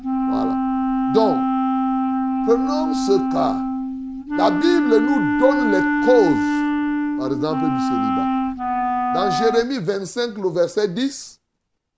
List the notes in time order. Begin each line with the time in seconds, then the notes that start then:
0.00 C4
4.27 D4
7.48 C4
8.55 B3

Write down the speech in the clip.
Voilà. Donc, prenons ce cas. La Bible nous donne les causes, par exemple, du célibat. Dans Jérémie 25, le verset 10,